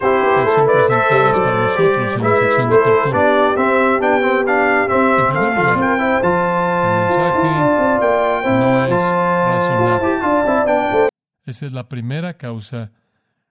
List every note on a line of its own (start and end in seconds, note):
0.00 0.22 C4
0.00 0.90 E4
0.00 0.45 G4
0.00 0.65 C5
0.22 0.44 B3
0.44 1.09 A3
0.44 0.66 A4
0.66 0.87 B4
0.66 0.88 D5
0.87 1.75 A4
0.87 2.20 C5
0.87 1.32 E5
1.09 1.32 G3
1.32 1.78 F#3
1.32 2.21 D5
1.75 2.20 G3
1.75 2.20 G4
2.20 2.65 G#3
2.20 3.11 E4
2.20 2.66 B4
2.20 2.67 E5
2.66 3.11 A3
2.66 3.11 A4
2.66 3.12 C5
3.11 3.55 B3
3.11 3.55 D4
3.11 5.33 G4
3.11 3.56 D5
3.56 3.99 C4
3.56 4.00 C4
3.56 4.00 E5
3.99 4.87 B3
3.99 4.21 D4
3.99 4.46 G5
4.21 4.44 C4
4.46 4.88 D4
4.46 4.88 F5
4.88 5.54 C4
4.88 5.35 C4
4.88 5.32 E5
5.33 5.56 A3
5.33 5.77 A4
5.33 5.78 F5
5.55 5.74 F3
5.55 5.98 F4
5.74 6.18 C4
5.74 5.99 A#4
5.81 6.22 G5
5.98 6.21 E4
5.98 7.54 C5
6.22 7.08 F3
6.22 8.44 F4
6.22 8.00 A5
7.08 7.30 F4
7.34 7.54 E4
7.54 7.77 D4
7.54 8.41 D5
7.78 8.00 C4
8.00 8.44 A#3
8.00 8.89 G5
8.41 8.87 C4
8.41 8.89 E4
8.41 10.19 C5
8.87 9.76 F3
8.87 10.01 F4
8.87 10.67 A5
9.79 9.99 F4
9.99 10.21 E4
9.99 10.21 G4
10.21 10.44 D4
10.21 10.43 F4
10.21 10.89 D5
10.45 10.66 C4
10.45 10.66 E4
10.66 10.88 B3
10.66 11.09 D4
10.66 11.09 G5
10.91 11.09 A3
10.91 11.09 C5